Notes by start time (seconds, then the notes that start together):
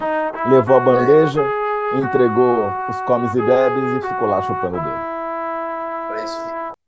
0.00 D#4
0.34 E4
0.66 F#4
1.36 G#4
2.02 F#4
3.38 G#4
4.02 F#4
4.74 E4